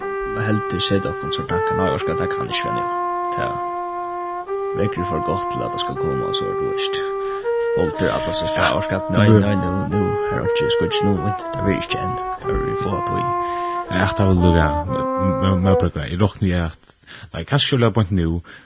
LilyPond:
\new Staff \with { instrumentName = "trombone" } { \time 4/4 \tempo 4 = 121 g'2. a'4 | g'4 f'2.~ | f'4 g'4 f'2 | g'2. ais'4 |
dis'2. cis'4 | gis'4 ais'4 gis'8 fis'8 e'4 | fis'4 g'4 f'2 | e'4 d'4 c'4. b8 | }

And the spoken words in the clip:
helt til sett og tanka tanken har skal det kan ikke være nu det vekker for godt til at det skal komme og så er det vist bolter alla så fær och nei nei nej nu nu här har ju skoj nu vent där vi är igen där vi får att vi att av lugga med program i rock at att nej kanske skulle på nu